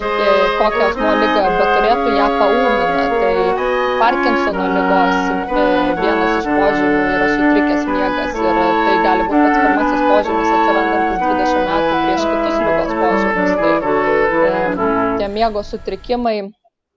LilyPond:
<<
  \new Staff \with { instrumentName = "flute" } { \time 4/4 \tempo 4 = 126 dis''2 gis''4 fis''4 | f''2. fis''8 gis''8~ | gis''4. fis''2~ fis''8~ | fis''1~ |
fis''8 gis''4 a''2 fis''8~ | fis''8 gis''4 a''4 fis''4.~ | fis''8 gis''8 fis''8 e''4. cis''4 | d''4 cis''8 b'4. a'4 | }
  \new Staff \with { instrumentName = "oboe" } { \time 4/4 c''4. cis''8 dis''4 c''4 | cis''2.~ cis''8 dis''8~ | dis''8 cis''4 ais'2 b'8~ | b'8 cis''4 a'2~ a'8~ |
a'8 b'4 cis''2 a'8~ | a'8 b'4 cis''2 b'8~ | b'2~ b'8 gis'8 a'4~ | a'8 gis'8 a'4. gis'8 e'4 | }
  \new Staff \with { instrumentName = "clarinet" } { \time 4/4 gis'2 dis'4 gis'4~ | gis'2. fis'4~ | fis'8 f'4 cis'2 d'8~ | d'8 e'4 d'2~ d'8~ |
d'4. e'2 d'8~ | d'4. e'2 dis'8~ | dis'8 e'2.~ e'8 | d'8 e'8 fis'4 e'8. d'16 cis'4 | }
  \new Staff \with { instrumentName = "bassoon" } { \time 4/4 gis4. ais8 c'4 gis4 | cis'4. b8 cis'8 ais4 b8~ | b8 cis'4 fis2 b8~ | b8 a4 d2 d'8~ |
d'8 b4 a2 d'8 | cis'8 b4 a2 b8~ | b8 e4 gis4 e8 a8 g8 | fis8 e8 d4 e4 a,4 | }
>>